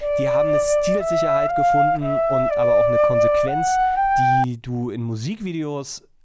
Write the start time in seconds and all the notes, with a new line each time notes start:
0.00 D5
0.98 E5
1.47 F5
2.01 E5
2.50 D5
3.47 F#5
3.95 G5